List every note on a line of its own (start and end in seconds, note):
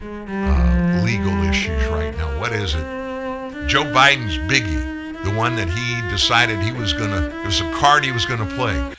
0.00 0.27 G#3
0.27 0.54 G3
0.56 1.08 F3
1.08 1.62 G3
1.62 2.13 A3
2.13 2.67 A#3
2.71 3.53 C4
3.53 4.06 D4
4.06 5.14 D#4
5.14 5.68 E4
5.68 6.20 F4
6.20 6.74 E4
6.77 7.30 D4
7.30 7.85 E4
7.85 8.38 F4
8.38 8.92 C#4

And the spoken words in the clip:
uh, legal issues right now. What is it? Joe Biden's biggie, the one that he decided he was going to, it was a card he was going to play